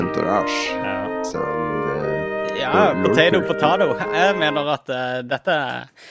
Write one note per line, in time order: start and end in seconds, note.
0.00 0.33 D#4
0.00 0.32 G4
0.00 0.99 A#4
0.00 1.32 D#5
0.32 0.65 D4
0.32 0.65 F4
0.65 1.32 C4
0.65 1.33 D#4
1.02 1.32 A4
1.32 1.67 A#3
1.32 1.98 F4
1.32 2.65 A#4
1.32 2.00 D5
1.67 2.00 G#3
1.98 2.65 G3
1.98 4.65 D#4
1.98 2.67 D#5
2.65 3.31 G#3
2.65 3.34 G#4
2.65 3.31 C5
3.31 4.00 G3
3.31 3.98 A#4
3.31 4.00 A#4
3.98 4.65 G#3
3.98 4.65 G#4
3.98 4.65 C5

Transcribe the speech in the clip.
entourage. Ja. Sånn uh, Ja, potato, potato. Jeg mener at uh, dette er